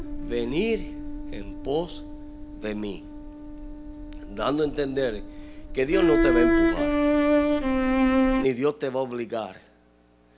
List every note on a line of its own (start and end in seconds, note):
0.00 5.92 D4
5.92 6.76 E4
6.77 7.61 D4
7.61 8.45 C4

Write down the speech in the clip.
venir en pos de mí, dando a entender que Dios no te va a empujar, ni Dios te va a obligar.